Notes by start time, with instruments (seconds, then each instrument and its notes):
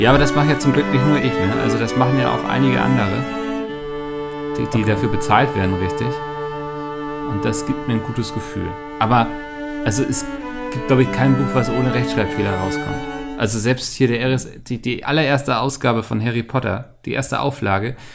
0.00 viola D4, cello D4, violin F#4 F#5
0.61 cello G3, violin B4 E5
1.21 cello A3, viola C#4, violin A4
1.51 violin G4
1.82 cello B3, viola D4, violin F#4 D5
2.15 cello A3
2.44 cello G3, violin B4 E5
3.04 cello A3, viola C#4, violin A4
3.67 cello D3, viola D4, violin F#5
9.20 cello D4
10.10 cello C#4
10.41 cello B3, violin B4
10.74 cello A3
11.02 cello G3, violin E5
11.63 cello A3, viola C#4, violin A4
12.23 cello D3, viola D4, violin F#5
12.86 viola C#4